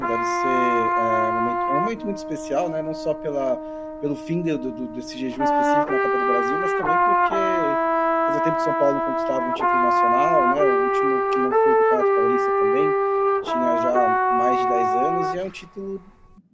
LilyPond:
\new Staff \with { instrumentName = "trombone" } { \time 4/4 \tempo 4 = 125 f'1 | dis'1~ | dis'2.~ dis'16 d'8.~ | d'16 g'2 f'4 e'8.~ |
e'1 | f'2 g'2 | a'4 g'2. | e'4 fis'2. | }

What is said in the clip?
Deve ser é, momento, é um momento muito especial, né? Não só pela, pelo fim de, do, desse jejum específico na Copa do Brasil, mas também porque fazia tempo que São Paulo não conquistava um título nacional, né? O último que não foi o Campeonato Paulista também tinha já mais de 10 anos e é um título